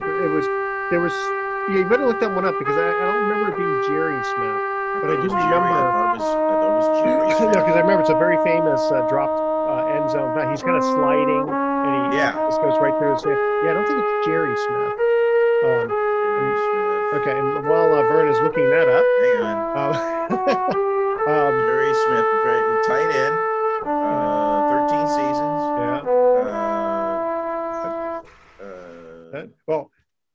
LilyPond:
\new Staff \with { instrumentName = "trombone" } { \time 4/4 \tempo 4 = 68 g'2. gis'4 | g'2 f'4 dis'4~ | dis'1 | c'4 cis'4 dis'4 gis'4~ |
gis'4 ais'4 gis'2 | a'4 b'4 e'4 fis'8 g'8 | a'2. d'4~ | d'4. b8 e'2 | }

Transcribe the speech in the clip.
It was. There was. Yeah, you better look that one up because I, I don't remember it being Jerry Smith. I But I do Jerry. remember- I thought it was I thought it was Jerry. no, because I remember it's a very famous uh, dropped uh, end zone. But he's kind of sliding, and he Yeah. this goes right through his hand. Yeah, I don't think it's Jerry Smith. Um, Jerry Smith. okay, and while uh, Vern is looking that up, Hang on. um, um, Jerry Smith, tight end, uh, 13 seasons. yeah. Uh, But- uh, that- well,